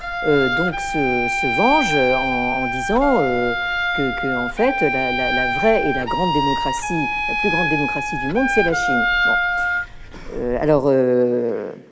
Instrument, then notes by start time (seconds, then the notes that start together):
oboe
0.00 F5
0.72 G5
3.00 F5
4.56 G5
6.06 A#5
6.82 G#5
8.34 G5
8.71 F5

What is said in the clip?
donc se, venge en, disant que, en fait, la, vraie et la grande démocratie, la plus grande démocratie du monde, c'est la Chine. Bon. Euh, alors, euh,